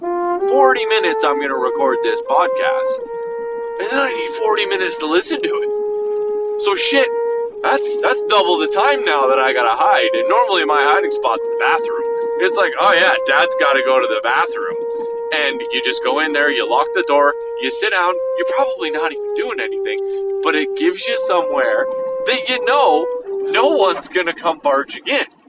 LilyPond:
\new Staff \with { instrumentName = "horn" } { \time 4/4 \tempo 4 = 80 f'8 g'8 a'4 ais'4 c''4 | ais'2. gis'4~ | gis'4 ais'4 gis'2~ | gis'4 c''4 gis'4 ais'4~ |
ais'4 c''2 ais'4~ | ais'1 | c''4 ais'8 gis'8 g'2 | c''2 b'4 g'4 | }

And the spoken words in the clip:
40 minutes I'm going to record this podcast and then I need 40 minutes to listen to it. So shit, that's that's double the time now that I gotta hide. And normally my hiding spot's the bathroom. It's like, oh yeah, dad's gotta go to the bathroom. And you just go in there, you lock the door, you sit down, you're probably not even doing anything, but it gives you somewhere that you know no one's gonna come barging in